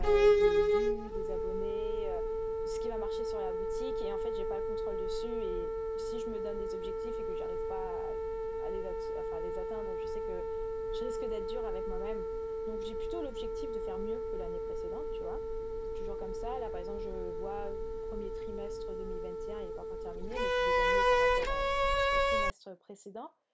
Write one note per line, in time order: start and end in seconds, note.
0.03 1.08 G#4
1.08 20.36 A4
20.36 21.43 B4
21.46 22.50 C#5